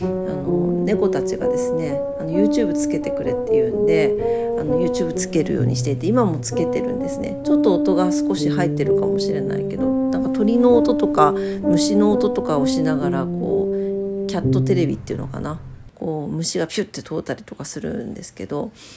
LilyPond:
\new Staff \with { instrumentName = "tuba" } { \time 4/4 \tempo 4 = 129 fis4 f4 fis4 b4 | cis'4 d'4. cis'8 b8 a8 | gis4 ais4 b4 fis4 | b,2 b4 cis'4 |
d'2 d4 g4~ | g4 c'2 d'4 | g4 d'4 b4 c'4 | f4 g2 c4 | }